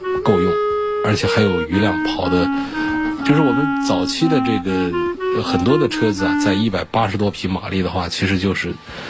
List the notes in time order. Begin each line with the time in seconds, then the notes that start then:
0.00 F#4
0.21 G#4
1.19 A#4
1.68 D#4
2.20 C#4
2.70 D#4
3.17 C#4
4.17 C4
4.64 C#4
4.89 F4
5.17 F#4
5.42 C4
5.66 F4
5.88 D#4
6.15 D4